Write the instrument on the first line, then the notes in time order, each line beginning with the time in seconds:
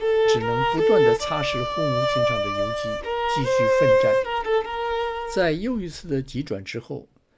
violin
0.00 A4
0.41 A#4
0.78 A4
1.19 D5
3.04 A#4
3.44 C5
4.24 A#4
4.44 A4
4.64 A#4